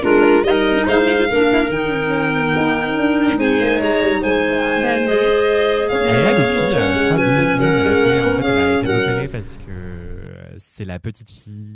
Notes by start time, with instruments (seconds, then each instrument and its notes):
0.00 tuba G#3, clarinet D4 F4, violin A#4
0.43 tuba G3, clarinet D#4 A#4, violin D#5
0.86 tuba G#3, clarinet C5, violin F5
1.29 tuba A#3, clarinet D4 A#4
1.69 tuba D#3, clarinet D#4, violin G5
2.56 tuba D#4
2.97 tuba D4
3.38 tuba C4, clarinet C5, violin G#5
3.60 tuba A#3
3.79 tuba G#3, clarinet C#5, violin A#5
4.02 tuba G3
4.21 tuba G#3, clarinet C5, violin G#5
5.06 clarinet G#4, violin D#5
5.88 tuba C#4, clarinet C#5, violin F5
6.55 tuba B3
6.72 tuba A#3, clarinet C#4, violin F#5
6.94 tuba G#3
7.15 tuba F#3, clarinet B4, violin G#5
7.36 tuba F3
7.58 tuba F#3, clarinet A#4, violin F#5
7.84 tuba G#3
8.02 tuba A#3
8.21 tuba B3
8.40 tuba C#4, clarinet G#4, violin F5
8.83 tuba F#3, clarinet A#4, violin F#5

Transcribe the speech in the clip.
tu connaissais pas du tout Bah, non, mais je suis pas une jeune, moi, et je. Mais euh, bon, voilà Bah la non. question. Bah elle est là non, depuis, mais- euh, je crois, 2011. Elle a fait, en fait, elle a été repérée parce que c'est la petite fille